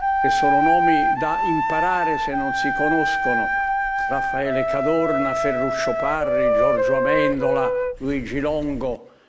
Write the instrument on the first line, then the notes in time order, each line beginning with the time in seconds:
flute
0.00 G5
1.15 A5
2.31 G5
4.43 E5
6.19 D5
6.76 C5
7.38 B4